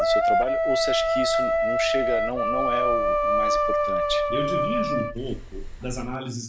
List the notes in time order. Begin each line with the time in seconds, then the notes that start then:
0.00 E5
0.20 F5
0.45 E5
2.34 D5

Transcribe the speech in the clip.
do seu trabalho, ou você acha que isso não chega, não, não é o, o mais importante? Eu divido um pouco das análises